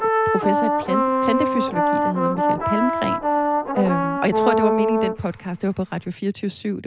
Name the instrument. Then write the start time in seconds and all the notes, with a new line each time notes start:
trombone
0.00 A4
0.42 D4
0.86 C4
1.73 D4
2.14 C4
2.36 D4
2.60 E4
3.21 D4
3.67 C#4
3.74 B3
3.87 C#4
4.30 A3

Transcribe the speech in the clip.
professor i plantefysiologi, der hedder Michael Palmgren. Um, og jeg tror, det var meningen, den podcast, det var på Radio 24 det